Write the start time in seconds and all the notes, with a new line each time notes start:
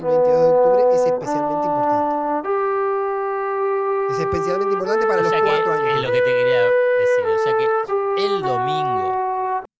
0.00 B3
1.24 D4
2.44 G4
4.84 A4
6.06 B4
7.24 A4
7.87 G4
8.42 F#4